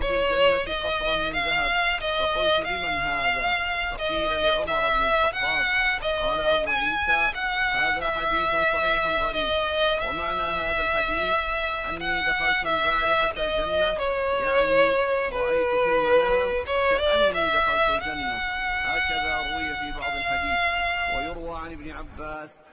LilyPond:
\new Staff \with { instrumentName = "violin" } { \time 4/4 \tempo 4 = 90 cis''4 dis''4 f''4 dis''4 | f''2 dis''4 e''4 | fis''4 dis''4 gis''4 fis''4 | e''2 dis''4 e''4~ |
e''2 fis''4 e''4 | dis''4 cis''2 b'4~ | b'4 cis''8 d''8 e''4 fis''4~ | fis''2 f''2 | }